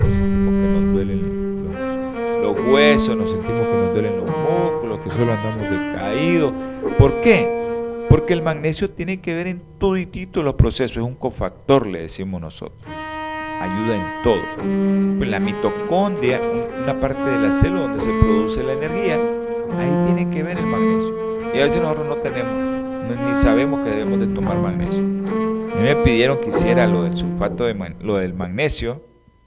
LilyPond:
\new Staff \with { instrumentName = "double bass" } { \time 4/4 \tempo 4 = 70 g2 c'8 ais8 a4 | ais4 dis4 dis'8 d'8 c'4 | ais2 dis2~ | dis2. dis'4~ |
dis'4 g4 gis4 ais8 c'8 | cis'4 a4 ais4 f4 | a4 ais4 c'4 cis'4 | g8 f8 g8 a8 ais4 f4 | }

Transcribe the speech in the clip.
nos sentimos que nos duelen los, los huesos, nos sentimos que nos duelen los músculos, que solo andamos decaídos. ¿Por qué? Porque el magnesio tiene que ver en toditito los procesos, es un cofactor, le decimos nosotros. Ayuda en todo. Pues la mitocondria, una parte de la célula donde se produce la energía, ahí tiene que ver el magnesio. Y a veces nosotros no tenemos, ni sabemos que debemos de tomar magnesio. A mí me pidieron que hiciera lo del sulfato de lo del magnesio,